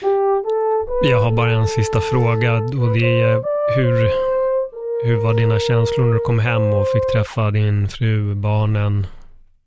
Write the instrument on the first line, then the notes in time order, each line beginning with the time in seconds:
horn
0.02 G4
0.43 A4
0.87 B4
1.27 A4
2.77 B4
3.00 C5
3.43 D5
3.82 C5
4.72 A#4
6.45 C5